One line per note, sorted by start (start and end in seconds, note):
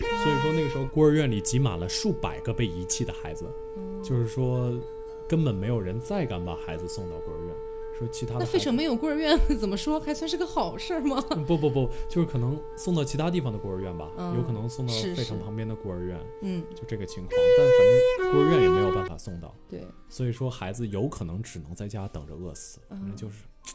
0.02 0.90 A#4
0.90 17.27 A4
17.31 18.17 B4
18.17 19.08 F#4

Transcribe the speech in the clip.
嗯所以说那个时候孤儿院里挤满了数百个被遗弃的孩子，嗯就是说根本没有人再敢把孩子送到孤儿院。说其他的那费城没有孤儿院， 怎么说还算是个好事儿吗？嗯 不不不，就是可能送到其他地方的孤儿院吧，嗯有可能送到费城旁边的孤儿院，嗯，就这个情况。但反正孤儿院也没有办法送到，对，所以说孩子有可能只能在家等着饿死，反正嗯就是